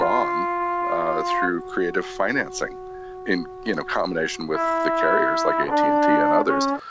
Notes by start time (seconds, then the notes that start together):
0.00 F4
1.50 F#4
4.53 E4
5.70 D4
6.46 C#4